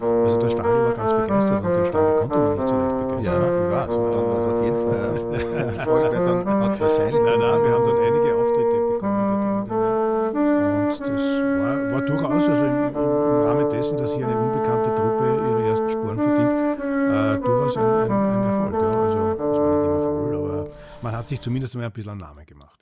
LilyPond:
\new Staff \with { instrumentName = "bassoon" } { \time 4/4 \tempo 4 = 93 ais,4 ais8 a8 g8 f8 dis8 d8 | c4 f4 ais,2~ | ais,4 dis8 f8 g8 dis8 ais4~ | ais2 g4 a4 |
d'4 cis'2 d'4 | d2 a2~ | a4 d'4 cis'4 b8 a8 | g4 a4 d2 | }